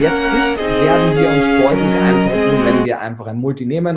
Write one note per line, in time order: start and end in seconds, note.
0.00 0.58 A#3
0.00 0.57 C#4
0.00 0.57 A#4
0.00 0.56 F#5
0.56 1.15 C4
0.56 1.17 D#4
0.56 1.71 G#4
0.56 1.13 D#5
1.15 1.71 C#4
1.15 2.30 C#4
1.15 1.72 F5
1.71 2.28 F#3
1.71 2.29 A#4
1.71 2.85 D#5
2.30 2.85 G#3
2.30 2.85 C4
2.30 2.59 G#4
2.60 2.85 F#4